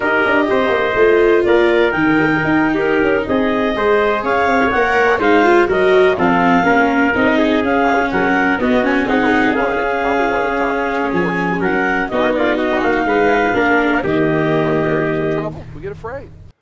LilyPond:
<<
  \new Staff \with { instrumentName = "clarinet" } { \time 4/4 \tempo 4 = 124 dis''2. d''4 | g''4.~ g''16 ais'4 dis''4~ dis''16~ | dis''8. f''4 fis''4 f''4 dis''16~ | dis''8. f''2 dis''4 f''16~ |
f''8. fis''4 dis''8 gis''8 fis''4 f''16~ | f''2. gis''4 | fis''4 dis''8 d''8 dis''8 f''4.~ | f''4 dis''2. | }
  \new Staff \with { instrumentName = "trumpet" } { \time 4/4 ais'4 c''2 ais'4~ | ais'4.~ ais'16 g'4 gis'4 c''16~ | c''8. cis''2 c''4 ais'16~ | ais'8. a'4 ais'4. gis'8.~ |
gis'8. ais'4 fis'4 gis'4~ gis'16~ | gis'1 | ais'4 fis'8 f'8 fis'4 b'4 | ais'4 g'2. | }
  \new Staff \with { instrumentName = "viola" } { \time 4/4 g'2 f'2 | dis'2.~ dis'8. gis'16~ | gis'4.~ gis'16 ais'4 dis'8 f'8 fis'16~ | fis'8. c'4 cis'4 dis'4 cis'16~ |
cis'4.~ cis'16 b8 cis'8 dis'4 cis'16~ | cis'1~ | cis'4 dis'2. | d'4 ais2. | }
  \new Staff \with { instrumentName = "tuba" } { \time 4/4 dis'8 d'8 c'8 ais8 a4 ais4 | dis4 dis'4~ dis'16 cis'8 c'4 gis16~ | gis8. cis'8 c'8 ais4 gis4 fis16~ | fis8. f4 ais4 c'4 cis'16~ |
cis'8. fis4 b4 c'4 cis'16~ | cis'2. f4 | fis4 b4. ais8 gis4 | ais4 dis2. | }
>>